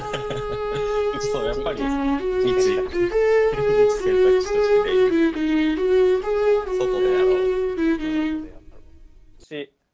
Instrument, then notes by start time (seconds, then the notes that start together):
viola
0.00 G#4
1.78 C#4
2.19 F#4
2.93 F4
3.11 A4
3.53 G#4
4.00 F#4
4.45 G#4
4.88 F#4
5.10 E4
5.34 D#4
5.77 F#4
6.22 G#4
6.66 F#4
7.77 E4
7.98 D#4